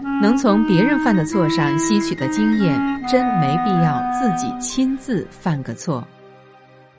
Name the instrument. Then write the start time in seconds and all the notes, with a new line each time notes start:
clarinet
0.00 C#4
0.43 D#4
1.28 E4
2.17 D#4
2.56 C#4
2.99 B3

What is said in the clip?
能从别人犯的错上吸取的经验，真没必要自己亲自犯个错。